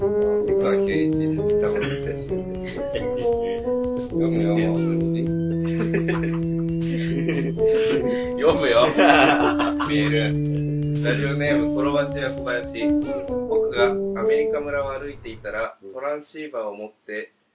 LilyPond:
\new Staff \with { instrumentName = "tuba" } { \time 4/4 \tempo 4 = 131 gis4 g4 dis4 gis4 | cis4 fis4 cis'8 b8 ais4 | b4 e2.~ | e1~ |
e8 a4 b4 cis'4 d'8~ | d'4. d2~ d8~ | d4 d'4 cis'2 | d'8 cis'8 b8 a8 g4 a4 | }